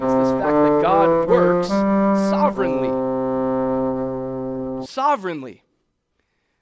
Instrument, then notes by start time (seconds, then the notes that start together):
bassoon
0.00 C3
0.42 D3
0.86 E3
1.26 F3
1.68 G3
2.54 C3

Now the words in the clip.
It's this fact that God works sovereignly. Sovereignly.